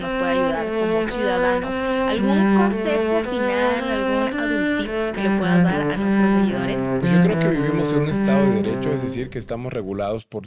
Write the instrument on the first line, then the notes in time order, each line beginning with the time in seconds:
cello
0.00 C4
0.54 A3
1.10 B3
1.62 C4
2.17 G3
2.71 A3
3.25 B3
3.79 C4
4.31 D4
4.86 A3
5.16 G3
5.42 F3
5.71 D3
5.95 G3
6.50 C3
7.02 F3
7.32 E3
7.54 D3
8.09 G3
8.63 C3